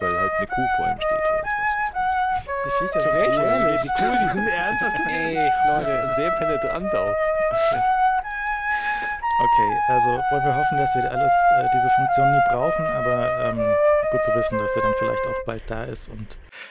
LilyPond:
\new Staff \with { instrumentName = "flute" } { \time 4/4 \tempo 4 = 124 dis''4 fis''4 dis''4 gis''4 | fis''4 cis''4 dis''4 e''4 | fis''4 gis''2 fis''4 | e''2 dis''4. e''8 |
fis''4 gis''2 ais''4 | gis''4 fis''2 f''4 | fis''4 f''4 dis''2 | d''4 dis''4 c''2 | }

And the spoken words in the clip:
weil halt eine Kuh vor ihm steht oder sowas. Also ich meine, die Viecher Zu sind Recht, cool. ehrlich. die Kuh, die sind ernsthaft Ey, Leute. sehr penetrant auch. Okay, also wollen wir hoffen, dass wir alles, äh, diese Funktion nie brauchen, aber ähm, gut zu wissen, dass er dann vielleicht auch bald da ist und